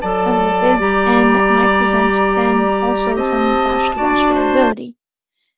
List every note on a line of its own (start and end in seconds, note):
0.00 0.79 F#3
0.00 0.78 A4
0.00 3.15 D5
0.00 0.79 A5
0.78 3.14 G3
0.78 3.94 G4
0.78 3.17 A#5
3.14 3.93 C4
3.14 3.94 D#5
3.14 4.72 A5
3.94 4.72 D4
3.94 4.72 F#4
3.94 4.34 D5
4.34 4.72 C5